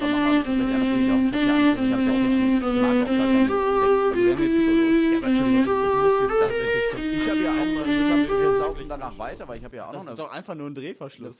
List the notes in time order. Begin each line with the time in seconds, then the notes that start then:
0.00 D4
0.44 C4
1.32 D4
1.76 C4
2.61 B3
3.06 C4
3.48 G4
4.13 F4
4.37 E4
5.22 C4
5.65 G4
6.29 A4
6.50 A#4
6.97 D#4
7.84 D4
8.28 G4